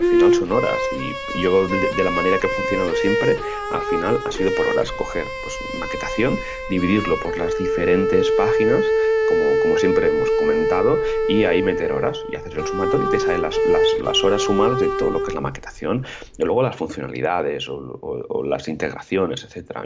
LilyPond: \new Staff \with { instrumentName = "viola" } { \time 4/4 \tempo 4 = 124 f'4 c''4 cis''4. c''8 | cis''4 c''4 ais'4 gis'4~ | gis'4 ais'4 c''2~ | c''2 cis''4 a'4~ |
a'1~ | a'1~ | a'2 g'2 | a'4 g'2. | }